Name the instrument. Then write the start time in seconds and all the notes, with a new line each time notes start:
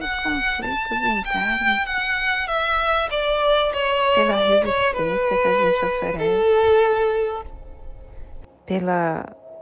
violin
0.00 F#5
0.62 A5
1.25 G5
1.85 F#5
2.47 E5
3.10 D5
3.73 C#5
4.32 D5
4.65 C#5
4.93 B4
6.19 A4